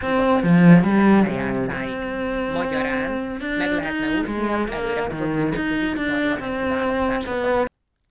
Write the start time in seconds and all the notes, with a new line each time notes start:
0.01 C4
0.43 F3
0.83 G3
1.27 C3
1.72 C4
3.40 D4
3.83 D#4
4.26 G#3
4.68 A#3
5.11 D#3
5.55 D#4
5.96 D4
6.39 C4
7.25 B3